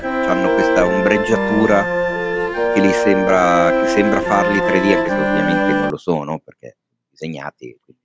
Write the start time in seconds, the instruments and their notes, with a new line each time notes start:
0.00 bassoon C4, cello E4, horn C5, clarinet G5
0.42 bassoon A#3
0.81 bassoon A3, clarinet A5
0.87 cello F4
1.27 bassoon G3, horn A#4
1.69 bassoon F3, horn C5
2.12 horn A4
2.52 bassoon A#3, horn D5, clarinet G5
3.37 bassoon C4, cello E4, horn C5
4.23 bassoon F3, cello F4, clarinet A5
4.63 cello E4
5.07 bassoon G3, cello D4, clarinet G5
5.49 horn B4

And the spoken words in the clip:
hanno questa ombreggiatura che li sembra, che sembra farli 3D, anche se ovviamente non lo sono perché disegnati